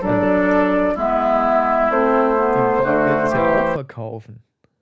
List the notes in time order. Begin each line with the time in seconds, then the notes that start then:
0.00 F#3 D4 A4 D5
0.94 G#3 B3 E4 E5
1.90 A3 C4 C5
2.35 B3
2.82 D3 A3 F#4
3.29 E3 G4